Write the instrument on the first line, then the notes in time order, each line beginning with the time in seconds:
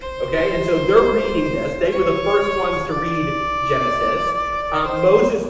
viola
0.01 C5
1.92 C#5
2.89 D5
4.84 C5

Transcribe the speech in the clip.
Okay, and so they're reading this. They were the first ones to read Genesis. Um, Moses